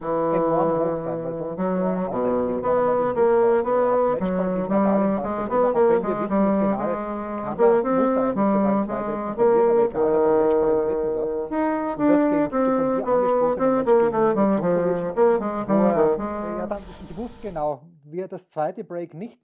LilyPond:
\new Staff \with { instrumentName = "bassoon" } { \time 4/4 \tempo 4 = 115 e2. fis4 | b,4 b4 ais4 b4 | fis4 g4 gis8 b8 ais8 gis8 | g4 gis4. ais8 c'4 |
g4 gis4 ais4 dis4~ | dis2 dis'4 d'4 | c'4 b4 c'8 ais8 a8 g8 | f4 ais8 gis8 g8 dis8 gis4 | }